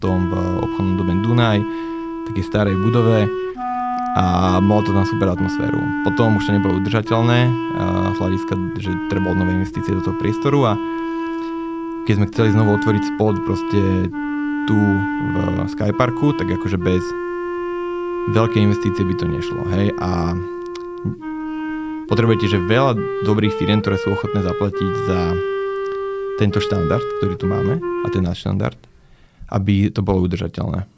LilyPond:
\new Staff \with { instrumentName = "clarinet" } { \time 4/4 \tempo 4 = 68 e'2. fis'4 | b4 e'4 d'2 | e'2 dis'4 e'4~ | e'2 d'4 e'4 |
d'2 e'4 f'4~ | f'1 | dis'4 f'4 g'8 a'8 ais'8 gis'8 | g'2 gis'4 g'8 f'8 | }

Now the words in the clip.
v obchodnom dome Dunaj, takej starej budove a malo to tam super atmosféru. Potom už to nebolo udržateľné z hľadiska, že treba nové investície do toho priestoru a keď sme chceli znovu otvoriť spod proste tu v Skyparku, tak akože bez veľké investície by to nešlo. Hej? A potrebujete, že veľa dobrých firiem, ktoré sú ochotné zaplatiť za tento štandard, ktorý tu máme, a ten náš štandard, aby to bolo udržateľné.